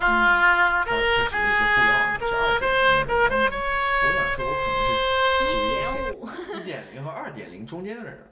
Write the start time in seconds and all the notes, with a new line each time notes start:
0.00 F4
0.86 A#4
1.31 G#4
2.20 A#4
2.61 C5
3.08 A#4
3.30 C5
3.50 C#5
4.38 C5